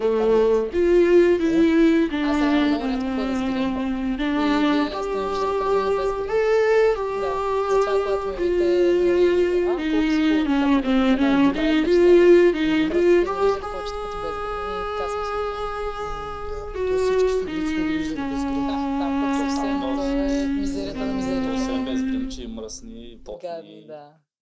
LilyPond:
\new Staff \with { instrumentName = "viola" } { \time 4/4 \tempo 4 = 86 a4 f'4 e'4 d'4 | c'2 d'4 g'4~ | g'4 a'4 g'2 | f'2 dis'4 cis'8 c'8 |
cis'8 dis'8 f'4 dis'8 f'8 g'8 gis'8~ | gis'1 | fis'4 dis'4 cis'2~ | cis'2 c'2 | }